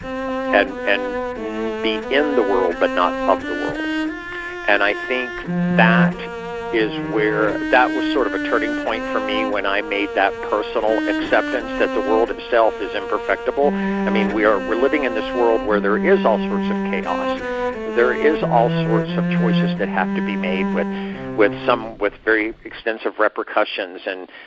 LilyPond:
\new Staff \with { instrumentName = "cello" } { \time 4/4 \tempo 4 = 88 c'4 b4 a4 b4 | c'4 d'8 dis'8 f'2 | f4 ais4 dis4 dis'4 | d'4 c'4 ais2 |
dis'8 d'8 c'4 ais2 | g4 c'2 g4~ | g4 c'8 b8 a4 e4 | f4 g2 c4 | }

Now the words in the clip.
and and be in the world but not of the world. And I think that is where that was sort of a turning point for me when I made that personal acceptance that the world itself is imperfectible. I mean, we are we're living in this world where there is all sorts of chaos. There is all sorts of choices that have to be made with with some with very extensive repercussions and